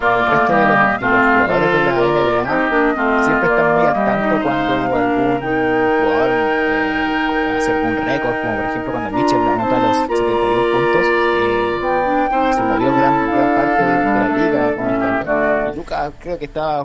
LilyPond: <<
  \new Staff \with { instrumentName = "flute" } { \time 4/4 \tempo 4 = 122 d''4 dis''4 f''2 | d''4 dis''2 d''4 | dis''4 f''2 g''4~ | g''1~ |
g''2 gis''8 ais''4 a''8~ | a''8 ais''2.~ ais''8 | g''2 a''4 f''4~ | f''4 e''8 d''8 e''4 d''4 | }
  \new Staff \with { instrumentName = "oboe" } { \time 4/4 f'4 g'4 f'4 a'4 | ais'4 g'4 f'2 | g'4 c''4 ais'2~ | ais'1~ |
ais'2.~ ais'8 c''8~ | c''8 d''2.~ d''8~ | d''4 c''8 ais'8 a'2~ | a'2~ a'8 g'8 fis'4 | }
  \new Staff \with { instrumentName = "clarinet" } { \time 4/4 ais2 c'4 f'4~ | f'4 dis'8 d'8 c'4 ais4~ | ais8 dis'4. d'4 dis'4~ | dis'1~ |
dis'2~ dis'8 f'4 dis'8~ | dis'8 f'2.~ f'8~ | f'8 d'8 dis'8 e'2~ e'8 | d'2 cis'4 a4 | }
  \new Staff \with { instrumentName = "bassoon" } { \time 4/4 ais8 a8 g4 a4 f4 | ais4 c'8 ais8 a4 ais4 | g4 gis4 ais4 dis4~ | dis1~ |
dis8 dis'2 d'4 c'8~ | c'8 ais2.~ ais8 | b4 c'4 cis'4 d'4 | f8 g8 a4 a,4 d4 | }
>>